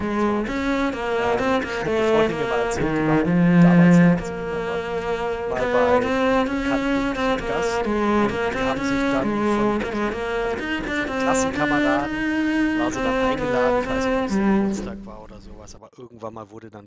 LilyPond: \new Staff \with { instrumentName = "cello" } { \time 4/4 \tempo 4 = 130 gis4 cis'4 ais4 c'8 ais8 | a4 ais4 dis4 f4~ | f4 ais2. | b4 c'4 cis'4. c'8 |
ais4 gis4 ais8 c'8 cis'4 | gis4~ gis16 ais16 gis8 ais4 dis'8 d'8 | c'4 d'4 dis'2 | c'4 b4 c'4 g4 | }